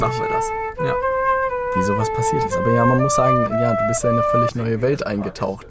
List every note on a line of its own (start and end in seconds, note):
0.00 0.75 A4
0.77 1.01 B4
1.01 1.49 C5
1.49 1.99 B4
1.99 2.49 A4
2.50 2.98 C5
2.98 3.48 D5
3.49 3.99 E5
4.02 4.49 D5